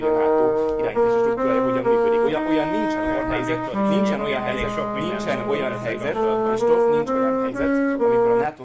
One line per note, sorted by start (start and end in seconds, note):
0.00 0.91 D#3
0.94 1.36 A#3
1.36 1.82 C4
1.83 2.29 A#3
2.33 3.72 D#4
3.73 4.16 G3
4.16 6.13 G#3
6.13 6.58 A3
6.58 7.04 A#3
7.05 7.51 C4
7.53 7.98 C#4
7.98 8.44 A#3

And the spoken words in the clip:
hogy a NATO irányítási struktúrája hogyan működik. Olyan, olyan nincsen olyan Orbán helyzet, nincsen olyan helyzet, nincsen olyan helyzet, és Toff nincs olyan helyzet, amikor a NATO